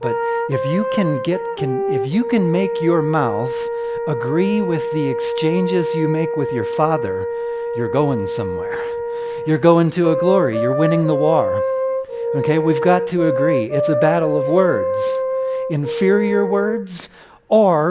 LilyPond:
\new Staff \with { instrumentName = "horn" } { \time 4/4 \tempo 4 = 114 ais'4 c''4. ais'8 g'4 | ais'1~ | ais'1~ | ais'1~ |
ais'2. c''4 | d''4 c''2 ais'4~ | ais'4 c''4 d''4 c''4~ | c''2 ais'2 | }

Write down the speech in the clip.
but if you can get can if you can make your mouth agree with the exchanges you make with your father you're going somewhere you're going to a glory. You're winning the war. Okay, we've got to agree. It's a battle of words inferior words or